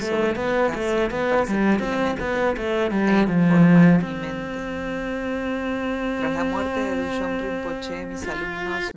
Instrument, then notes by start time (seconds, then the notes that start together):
cello
0.00 A3
0.35 B3
0.74 A3
1.10 B3
1.47 G3
1.79 C4
2.19 B3
2.56 A3
2.90 G3
3.27 F3
4.01 C4
8.24 F4